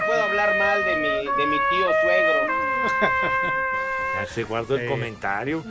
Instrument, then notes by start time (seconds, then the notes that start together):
trumpet
0.00 D#5
1.26 C#5
1.86 D#5
2.48 C5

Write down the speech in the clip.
puedo hablar mal de mi, de mi tío Ya se guardó el Eh, comentario.